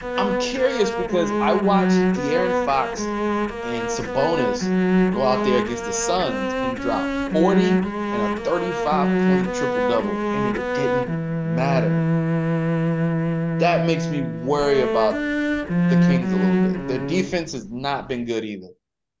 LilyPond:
\new Staff \with { instrumentName = "cello" } { \time 4/4 \tempo 4 = 111 b4 ais4 gis4 fis4 | b4 ais8 gis4 ais4 b8~ | b8 fis4 gis4 ais4 c'8~ | c'8 cis'4 fis4 gis4 ais8~ |
ais8 fis4 b4 gis4 b8~ | b8 e2.~ e8~ | e2. a4 | d'4 f4 fis4 cis4 | }